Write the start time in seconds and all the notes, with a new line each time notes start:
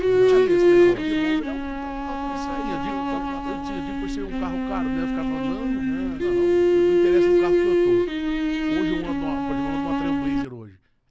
0.00 F#4
0.47 F4
0.97 D#4
1.42 C#4
4.29 C4
6.20 F4
8.07 D#4
9.05 C#4